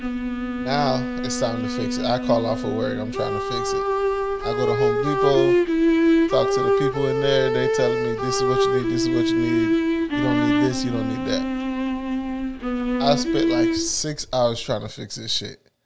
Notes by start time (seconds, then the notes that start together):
0.00 B3
3.13 G4
4.40 G#4
5.04 G4
5.34 F4
5.67 E4
6.29 G4
6.93 A4
8.18 G4
8.82 E4
10.10 D4
10.69 C4
12.61 B3
13.24 E4